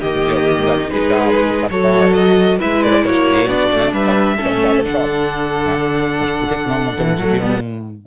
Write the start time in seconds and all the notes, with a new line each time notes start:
0.00 D#3 A#3 G4 D#5
0.78 D#4
0.90 G#3 G#4 B4
1.69 F#3 F#4 A4 C#5
2.13 D#5
2.58 G#3 E4 B4 E5
2.82 D5
3.05 A#3 F#4 C#5
3.47 B3 D4 D5
3.71 A3
3.92 G3 B4 E5
4.36 A3 C#4 A4
4.83 D3 D4 F#5
6.97 E3
7.17 F#3 A3
7.39 G3 B3